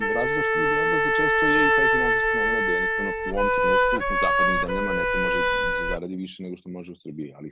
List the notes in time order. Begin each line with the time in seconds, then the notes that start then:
0.00 A4
3.36 B4
3.99 C#5
4.67 B4